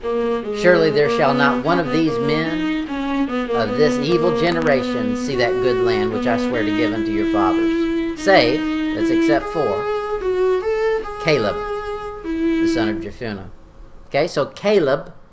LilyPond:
\new Staff \with { instrumentName = "viola" } { \time 4/4 \tempo 4 = 147 ais4 gis4. ais8 b4 | cis'8 b8 ais4 dis'4 cis'4 | b8 ais8 b4 ais4 b4~ | b4 fis'2 b4 |
dis'4 e'2. | dis'2 e'4 gis'4~ | gis'4 fis'4 a'4 gis'4~ | gis'2 e'2 | }